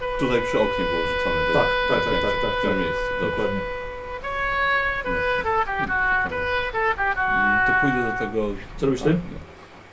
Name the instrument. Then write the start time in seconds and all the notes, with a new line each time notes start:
oboe
0.00 B4
4.22 C#5
5.04 B4
5.44 A4
5.66 G4
5.87 F#4
6.30 B4
6.73 A4
6.97 G4
7.15 F#4